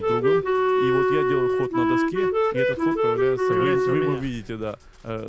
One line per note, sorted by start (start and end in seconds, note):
0.00 0.21 A4
0.21 0.42 G4
0.42 1.69 F#4
1.69 2.11 E4
2.12 2.32 F#4
2.32 2.53 A4
2.54 2.75 B4
2.76 2.95 E4
2.95 3.16 A4
3.16 3.35 G4
3.35 4.19 F#4